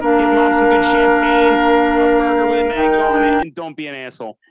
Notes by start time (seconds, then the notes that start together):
0.00 A#3 D4 A#4 F5
2.72 D#3 D#4 G5
3.09 D4